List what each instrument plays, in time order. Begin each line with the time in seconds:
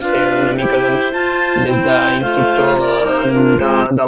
0.00 cello D4, clarinet F4 B4 F5
0.56 cello E4, clarinet G4 C5 G5
1.12 clarinet F4 A5, cello F4
1.65 cello C4, clarinet E4 G5
2.21 cello A3, clarinet F4 F5
2.78 cello A#3, clarinet A#4 D5
3.00 clarinet D#4 C5
3.31 clarinet D4 F4 A#4
3.58 cello G#3, clarinet C4 C5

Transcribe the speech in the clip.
ser una mica, doncs, des d'instructor de, de